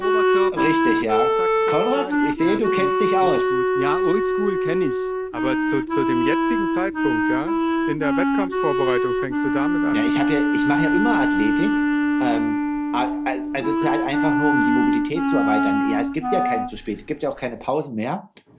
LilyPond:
\new Staff \with { instrumentName = "clarinet" } { \time 4/4 \tempo 4 = 115 fis'4 e'4 a'2 | d'8 e'8 fis'2.~ | fis'2~ fis'16 dis'4 e'8.~ | e'4~ e'16 dis'4 e'4 cis'8.~ |
cis'16 fis'4. d'2~ d'16~ | d'1~ | d'2 e'4 d'4~ | d'4 cis'2 b4 | }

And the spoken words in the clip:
Oberkörper. Richtig, ja. Zack, zack, Konrad, zack. ich sehe, Ja, du kennst gut, dich aus. Gut. Ja, Oldschool kenne ich. Aber zu, zu dem jetzigen Zeitpunkt, ja, in der Wettkampfsvorbereitung fängst du damit an. Ja, ich habe ja, ich mache ja immer Athletik. Ähm, also es ist halt einfach nur, um die Mobilität zu erweitern. Ja, es gibt ja keinen zu spät, es gibt ja auch keine Pausen mehr.